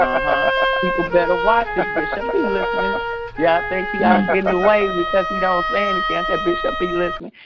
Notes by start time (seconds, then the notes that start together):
0.00 C5
1.10 A#4
1.64 G#4
2.19 A#4
3.35 G#4
4.45 D#5